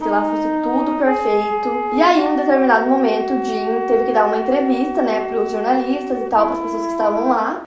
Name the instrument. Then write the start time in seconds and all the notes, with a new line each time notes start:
saxophone
0.00 D#4
1.03 G#4
2.10 F#4
6.31 E4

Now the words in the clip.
que lá fosse tudo perfeito. E aí, em um determinado momento, o Jim teve que dar uma entrevista, né, para os jornalistas e tal, para as pessoas que estavam lá.